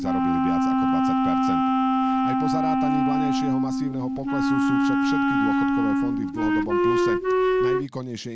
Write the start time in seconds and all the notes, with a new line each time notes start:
0.00 C4
4.23 C#4
6.33 D#4
6.66 F4
7.20 F#4